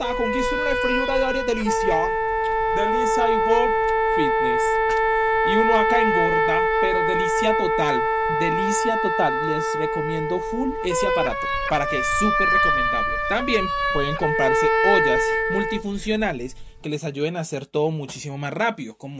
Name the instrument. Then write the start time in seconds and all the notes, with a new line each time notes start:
oboe
0.00 B4
1.65 A4
10.89 B4
11.30 C#5
11.73 D5
13.37 C#5
14.20 A4